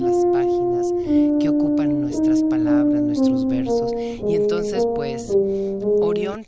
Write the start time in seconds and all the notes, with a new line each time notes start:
0.00 F4
1.05 D4
2.13 D#4
2.63 D4
3.15 C4
3.66 A#3
4.21 G#3
4.74 A#3
5.28 G3
5.80 G#3